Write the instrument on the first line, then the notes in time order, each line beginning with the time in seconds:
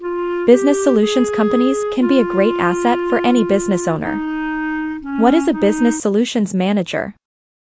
clarinet
0.00 F4
0.50 G4
0.99 G#4
1.99 F4
4.00 D#4
5.00 C#4
5.50 D#4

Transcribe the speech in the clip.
Business solutions companies can be a great asset for any business owner. What is a business solutions manager?